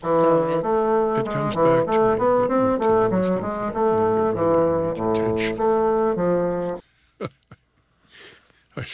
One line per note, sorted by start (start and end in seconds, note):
0.02 0.62 E3
0.62 1.24 A3
1.24 1.54 G#3
1.54 1.84 E3
1.86 2.17 A3
2.18 2.48 B3
2.48 2.78 C4
2.78 3.09 A3
3.10 3.41 F#3
3.41 3.72 G#3
3.73 4.34 A3
4.34 4.95 E3
4.95 5.57 A2
5.57 6.15 A3
6.15 6.77 F3